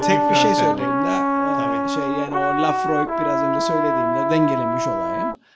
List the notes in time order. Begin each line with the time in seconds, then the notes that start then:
0.00 D4
0.77 C#4
2.33 F#4
3.07 E4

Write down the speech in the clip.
Tek bir şey söyleyeyim de e, Tabii. şey yani o Lafroig biraz önce söylediğimde dengelemiş olayım.